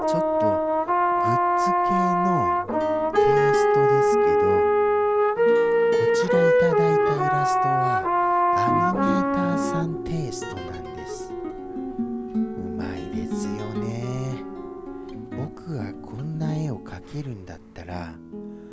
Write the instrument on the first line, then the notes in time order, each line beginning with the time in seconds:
trombone
0.00 D#4
0.87 F4
2.72 D#4
3.13 G#4
5.36 A#4
6.27 B4
6.72 G#4
7.18 F#4
8.04 F4
8.95 C#4
9.85 F#4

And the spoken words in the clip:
ちょっとグッズ系のテイストですけどこちらいただいたイラストはアニメーターさんテイストなんです。うまいですよね。僕がこんな絵を描けるんだったら